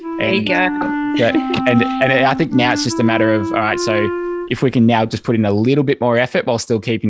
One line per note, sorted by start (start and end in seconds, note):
0.00 0.41 E4
0.44 1.24 D4
1.24 2.46 C4
2.47 2.86 D4
2.86 3.67 E4
3.67 4.49 F4